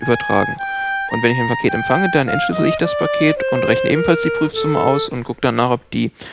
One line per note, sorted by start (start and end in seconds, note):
0.00 0.57 G#5
0.57 1.09 G5
1.09 1.65 A#5
1.66 2.23 G5
2.25 2.50 F5
2.50 2.79 D#5
2.81 3.36 D5
3.36 3.92 C5
3.92 4.49 A#4
4.53 5.09 A4